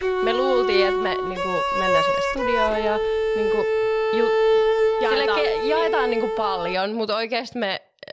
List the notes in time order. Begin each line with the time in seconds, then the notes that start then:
0.01 F#4
1.35 C#5
2.37 B4
2.73 A4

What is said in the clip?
me luultiin, että me niin kuin, mennään sinne studioon ja niin kuin, ju, jaetaan, ke, jaetaan niin. Niin kuin paljon, mutta oikeasti me